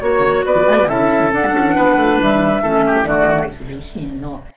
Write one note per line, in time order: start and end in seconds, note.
0.00 0.44 A#3
0.00 0.87 F#4
0.00 0.43 C#5
0.00 0.45 C#5
0.45 0.88 B3
0.45 0.88 B4
0.45 0.88 D5
0.87 1.32 C#4
0.87 1.31 E4
0.87 1.75 A4
0.87 1.31 E5
1.32 1.52 D4
1.32 2.63 D4
1.32 2.20 F#5
1.52 1.74 C#4
1.75 1.96 B3
1.75 2.62 B4
1.96 2.17 A3
2.21 2.62 G3
2.21 3.05 E5
2.62 3.04 A3
2.62 3.05 C#4
2.62 2.84 A4
2.86 3.07 G4
3.04 3.48 D3
3.04 3.48 A3
3.04 3.51 F#4
3.04 3.48 D5